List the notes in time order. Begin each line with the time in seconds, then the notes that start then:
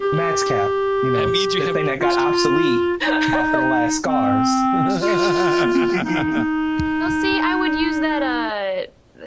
0.00 G4
1.99 F4
3.00 D#4
4.05 C4
4.99 F4
6.02 D#4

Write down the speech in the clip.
Max cap. You know, That means you the have thing that got obsolete after the last scars. No, see, I would use that uh,